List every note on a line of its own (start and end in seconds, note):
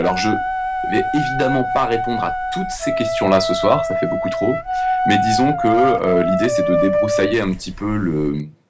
0.00 2.77 F#5
2.79 4.62 E5
4.62 5.53 F#5
5.53 5.99 F5
6.01 6.45 E5
6.45 7.38 D5